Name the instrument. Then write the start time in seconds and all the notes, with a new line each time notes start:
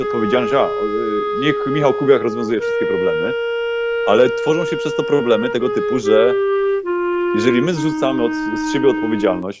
clarinet
0.00 G#4
2.58 A#4
5.57 G#4
6.02 G4
6.82 F4
7.73 D#4